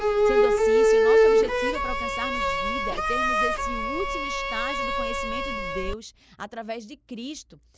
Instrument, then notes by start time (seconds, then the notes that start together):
viola
0.00 G#4
0.58 A4
1.48 B4
1.74 C#5
2.97 D#5
3.57 C#5